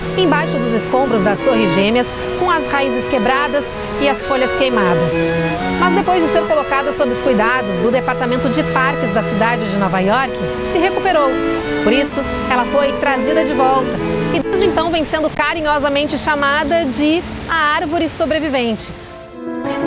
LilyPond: <<
  \new Staff \with { instrumentName = "violin" } { \time 4/4 \tempo 4 = 129 cis''2 fis'4 cis''4 | dis''1~ | dis''8 e''8 fis''4 dis''4 gis''4 | fis''4 e''2 dis''4~ |
dis''4 e''2.~ | e''2 dis''2 | e''4 fis''4 e''4 d''4 | c''4 b'8 c''16 d''16 b'4 a'4 | }
  \new Staff \with { instrumentName = "violin" } { \time 4/4 fis'2. ais'4 | b'1~ | b'4 cis''4 b'2 | ais'4 b'4 cis''4 b'4~ |
b'1~ | b'1 | a'2 b'2~ | b'8 a'4 gis'16 fis'16 gis'4 e'4 | }
  \new Staff \with { instrumentName = "viola" } { \time 4/4 ais2 b4 e'4 | fis'1 | gis'4 fis'2 e'8 dis'8 | cis'4 gis'4 fis'2~ |
fis'8. a'16 gis'2.~ | gis'2 fis'2 | e'4 d'4 b2 | c'8 e'8 f'8 b8 e'8 d'8 cis'4 | }
  \new Staff \with { instrumentName = "cello" } { \time 4/4 e2 d4 cis4 | b,2. b8 ais8 | gis4 ais4 b4 e4 | fis4 gis4 ais4 b4 |
b,4 e2.~ | e2 b2 | cis'4 d'4 gis2 | a4 d4 e4 a,4 | }
>>